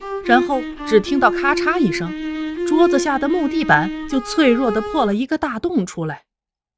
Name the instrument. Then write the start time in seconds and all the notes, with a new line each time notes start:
viola
0.00 G4
0.24 F4
0.50 D#4
0.78 D4
1.05 F4
2.05 D#4
2.55 F4
3.08 D#4
4.10 G#4